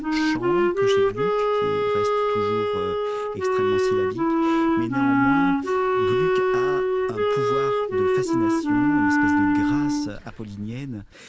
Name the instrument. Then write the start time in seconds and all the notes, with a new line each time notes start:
clarinet
0.00 D#4
0.40 F4
0.74 G4
1.14 G#4
3.38 F#4
4.14 E4
4.88 C#4
5.63 F#4
7.13 G#4
7.88 F#4
8.24 E4
8.62 D4